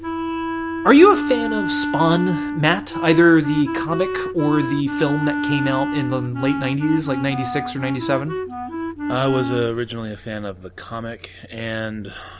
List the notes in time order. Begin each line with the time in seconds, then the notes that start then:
0.00 E4
0.93 D4
2.89 E4
3.40 D4
3.63 E4
3.88 F#4
4.34 E4
4.84 D4
6.30 C#4
6.76 D4
7.02 C#4
7.26 B3
7.74 C#4
7.97 E4
8.26 F#4
8.46 B3
8.68 E4
8.95 D4
9.17 C#4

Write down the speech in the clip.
Are you a fan of Spawn, Matt? Either the comic or the film that came out in the late 90s, like 96 or 97? I was uh, originally a fan of the comic and.